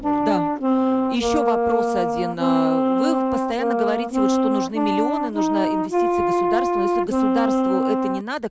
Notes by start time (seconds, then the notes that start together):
0.00 D4
0.58 C4
1.17 A#3
2.35 C4
3.55 A#3
4.10 C4
4.71 D4
5.30 D#4
5.88 F4
7.06 C4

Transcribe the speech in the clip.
важны да. Еще вопрос один. А, вы постоянно говорите, вот, что нужны миллионы, нужна инвестиции государства. Но если государству это не надо,